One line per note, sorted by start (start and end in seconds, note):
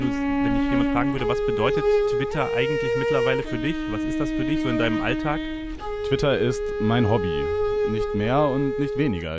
0.00 1.15 C#4
1.19 2.31 G#4
2.31 3.44 A#4
3.44 5.75 D#4
5.80 9.24 G#4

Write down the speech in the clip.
du, wenn dich jemand fragen würde, was bedeutet Twitter eigentlich mittlerweile für dich? Was ist das für dich so in deinem Alltag? Twitter ist mein Hobby nicht mehr und nicht weniger.